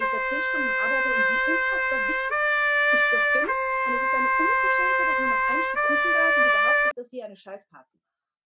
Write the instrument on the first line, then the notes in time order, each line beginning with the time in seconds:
trumpet
0.00 C5
2.30 D5
3.47 C5
5.75 D5